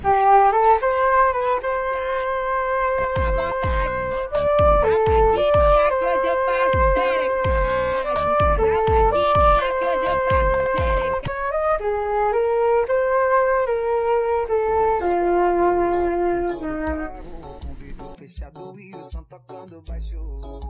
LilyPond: \new Staff \with { instrumentName = "flute" } { \time 4/4 \tempo 4 = 112 g'4 a'8 c''4 b'8 c''4~ | c''1 | d''4 a'4 d''4 c''4~ | c''2. d''4 |
a'4 d''4 c''2~ | c''4 cis''8 dis''8 gis'4 ais'4 | c''4. ais'4. a'4 | f'2. dis'4 | }